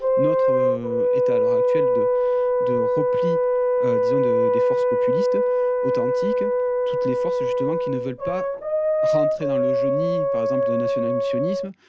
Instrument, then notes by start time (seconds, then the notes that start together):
horn
0.00 C5
0.82 B4
8.18 C#5
8.61 D#5
9.39 C#5